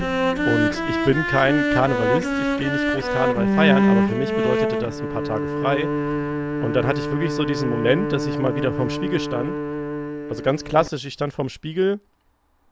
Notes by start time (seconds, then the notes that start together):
0.00 C4
0.36 D4
0.74 E4
1.12 F4
1.46 D4
1.85 B3
2.22 C#4
2.62 D4
3.00 B3
3.35 G3
4.08 A3
4.85 D3